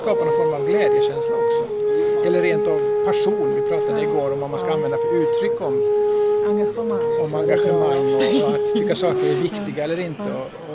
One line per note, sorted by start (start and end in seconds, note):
0.00 0.55 A#4
0.55 1.11 G#4
1.13 1.66 A#4
1.66 4.47 G#4
4.49 5.61 A#4
5.61 6.73 G#4
6.75 7.30 A#4
7.30 8.96 G#4
8.96 9.52 F#4